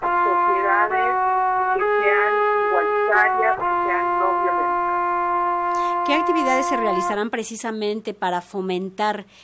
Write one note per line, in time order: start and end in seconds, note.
0.02 0.90 F4
0.90 1.79 F#4
1.79 3.13 G#4
3.13 3.58 F#4
3.60 7.16 F4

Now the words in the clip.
sociedades que sean igualitarias, que sean no violentas. ¿Qué actividades se realizarán precisamente para fomentar